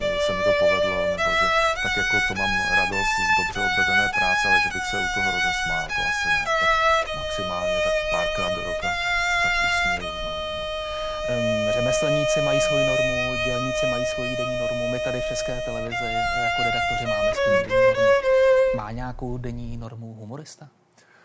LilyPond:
\new Staff \with { instrumentName = "violin" } { \time 4/4 \tempo 4 = 102 d''2 e''4 fis''4 | gis''4 a''4 fis''4 gis''4 | fis''2 gis''4 e''4 | dis''2. f''4~ |
f''4 dis''2.~ | dis''1~ | dis''2. f''4~ | f''4 dis''8 cis''8 c''8 cis''8 c''4 | }